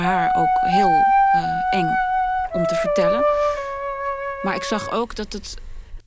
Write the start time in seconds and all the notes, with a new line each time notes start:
0.00 F#5
0.70 G5
1.41 F#5
2.50 E5
2.85 D5
3.55 C#5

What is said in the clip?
haar ook heel eng om te vertellen. Maar ik zag ook dat het